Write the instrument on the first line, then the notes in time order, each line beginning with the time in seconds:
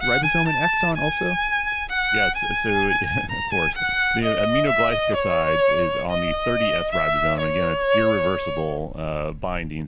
violin
0.00 F#5
0.23 G#5
0.46 A5
0.95 G#5
1.89 F#5
2.34 G#5
3.28 A#5
3.50 G#5
3.75 F#5
4.22 D#5
4.67 E5
4.90 D#5
5.13 C#5
6.09 D#5
6.91 E5
7.37 C#5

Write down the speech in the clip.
ribosome and exon also? Yes, so of course the aminoglycosides is on the 30S ribosome. Again, it's irreversible uh, binding,